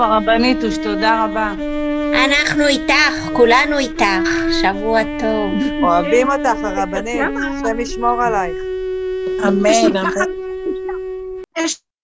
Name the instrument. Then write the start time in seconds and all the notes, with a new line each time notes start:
viola
0.00 D#4
1.58 D4
2.37 D#4
3.95 E4
4.72 D4
7.12 C#4
7.89 F#4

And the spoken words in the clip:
הרבנית, ושתודה רבה. אנחנו איתך, כולנו איתך, שבוע טוב. אוהבים אותך, הרבנית, השם ישמור עלייך. אמן, אמן. יש